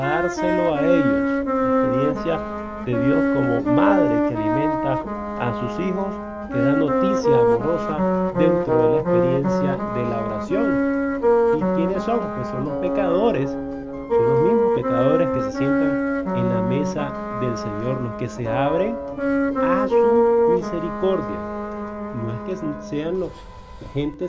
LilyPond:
\new Staff \with { instrumentName = "bassoon" } { \time 4/4 \tempo 4 = 83 f'8 dis'8 cis'4 c'4 gis4 | cis'4 d'4 dis'4 gis4~ | gis4 cis'8 c'8 ais8 gis8 fis8 f8 | dis8 f8 fis8 gis4 cis'4 ais8 |
fis8 gis4 cis2 ais8~ | ais8 c'4 cis'4 fis4 gis8~ | gis4. cis4 cis'8 c'8 ais8~ | ais8 gis2.~ gis8 | }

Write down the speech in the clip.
dárselo a ellos. La experiencia de Dios como madre que alimenta a sus hijos que da noticia amorosa dentro de la experiencia de la oración. ¿Y quiénes son? Pues son los pecadores, son los mismos pecadores que se sientan en la mesa del Señor, los que se abren a su misericordia. No es que sean los, la gente